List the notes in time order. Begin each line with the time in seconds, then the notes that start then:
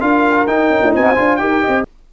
0.00 D4 F4 A#4 F5
0.47 D#4 G5
0.69 C#4
0.82 D4
0.93 C4 C5 G#5
1.15 D4 F4
1.36 D#4 G4 A#4 G5
1.61 D#5
1.68 C4